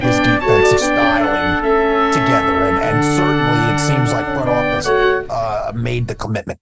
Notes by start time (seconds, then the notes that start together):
0.00 B3 D4 D5 G5
0.39 A3 F#4 C#5 A5
0.62 D5
0.79 B3 D4 G5
1.02 C#4
1.20 D4 A4 F#5
1.62 A3 C#4 E5
2.81 D3 D4 F#5
4.04 D4
4.23 C#4
4.44 B3 D5 G5
4.83 A3 F#4 C#5 F#5